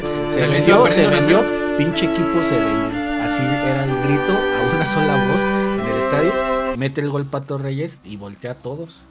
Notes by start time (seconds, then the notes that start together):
0.00 D3 F4 A4 D5
0.97 D4
1.92 C#4 E4 E5
2.89 D4 F5
3.86 B3 G4 G5
4.82 G3 G4 B4
5.77 C4 C5 E5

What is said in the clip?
eso. Se vendió, se perdiendo 1 a vendió, 0. pinche equipo se vendió. Así era el grito a una sola voz en el estadio. Mete el gol Pato Reyes y voltea a todos.